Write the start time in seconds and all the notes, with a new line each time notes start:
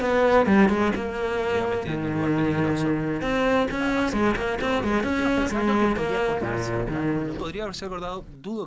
0.00 B3
0.46 G3
0.68 G#3
0.95 A#3
1.86 D#3
3.21 C4
3.71 C#4
4.12 G#3
4.36 A#3
4.61 C4
4.83 G#3
5.03 C#4
5.50 G#3
5.96 A#3
6.41 A#2
6.88 D#3